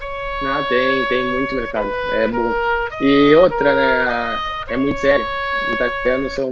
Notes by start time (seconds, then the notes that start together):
0.00 C#5
1.74 B4
2.32 A#4
2.90 D#5
3.50 A#4
4.07 D#5
4.67 C#5